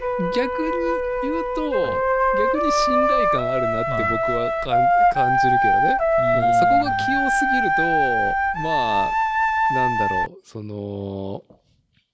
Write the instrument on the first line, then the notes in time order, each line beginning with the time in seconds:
flute
0.00 B4
1.70 C5
2.54 D5
3.37 E5
4.69 F5
5.14 G5
5.99 E5
6.40 F5
6.84 G5
8.54 A5